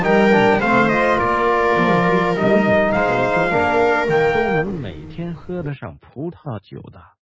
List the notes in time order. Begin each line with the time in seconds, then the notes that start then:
0.00 G3 D#4 A#4 G5
0.31 D4
0.59 A3 C4 C5 F5
0.88 F4 D#5
1.18 A#3 A#4 D5
1.77 F3
2.34 G3 D#4 D#5
2.92 G#3 C5 F5
3.50 A#3 D4 A#4
4.08 D#3 A#3 G5